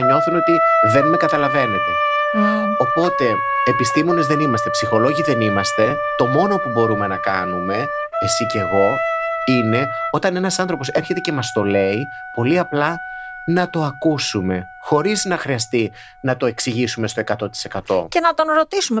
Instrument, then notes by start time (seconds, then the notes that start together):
trumpet
0.00 E5
1.00 D5
3.04 C#5
4.09 D5
8.12 E5
10.16 F#5